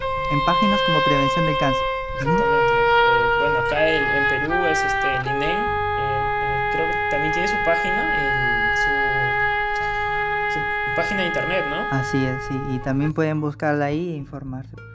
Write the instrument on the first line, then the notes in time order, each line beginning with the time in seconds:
oboe
0.00 C5
2.25 A#4
3.74 G#4
4.49 G4
5.25 G#4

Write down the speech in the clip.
en páginas como prevención del cáncer. Exactamente. Eh, bueno, acá en Perú es este, el INEN. eh, eh, creo que también tiene su página, el, su, su página de internet, ¿no? Así es, sí, y también pueden buscarla ahí e informarse.